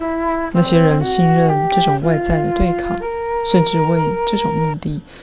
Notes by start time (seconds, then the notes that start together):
0.00 E4
0.53 C4
1.00 F#4
1.48 G4
2.01 F4
3.00 A#4